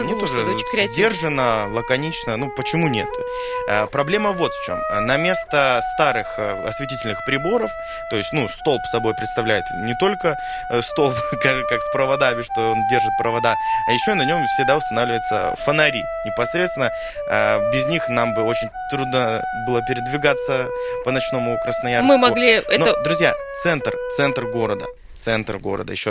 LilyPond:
\new Staff \with { instrumentName = "flute" } { \time 4/4 \tempo 4 = 77 b'4 ais'2 gis'4 | b'4 cis''4 dis''8 e''8 fis''4 | e''2. fis''4~ | fis''2 d''2 |
g''4 a''4 g''4 fis''4 | e''2 d''4 e''4 | fis''2 b'4 e''4 | fis''8 e''8 d''4 cis''8 b'4. | }